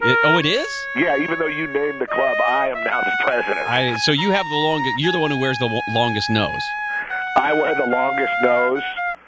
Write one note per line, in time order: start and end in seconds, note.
0.00 0.39 A#4
0.39 2.05 C#5
2.07 2.70 D#5
2.73 2.91 E5
2.91 3.30 F#5
3.30 4.13 G#5
4.17 5.00 A#5
5.02 7.08 G#5
7.08 7.89 F#5
7.89 8.73 F5
8.74 8.95 F#5
8.96 9.15 F5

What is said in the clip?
It- oh, it is. Yeah, even though you named the club, I am now the president. I so you have the longest. You're the one who wears the longest nose. I wear the longest nose,